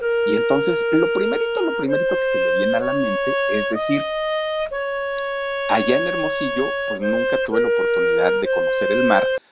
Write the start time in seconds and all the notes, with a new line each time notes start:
0.00 A#4
1.87 C5
2.80 C#5
3.74 D#5
4.70 C#5
7.00 C5
7.50 A#4
8.44 C5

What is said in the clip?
Y entonces, lo primerito, lo primerito que se le viene a la mente es decir, allá en Hermosillo, pues nunca tuve la oportunidad de conocer el mar